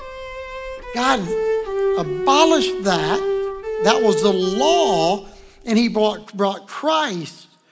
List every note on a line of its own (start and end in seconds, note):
0.00 0.80 C5
0.82 1.22 B4
1.25 1.65 A4
1.65 2.03 G4
2.03 2.83 F#4
2.84 3.63 G4
3.63 4.40 A4
4.40 5.20 G4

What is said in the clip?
God abolished that. That was the law, and He brought, brought Christ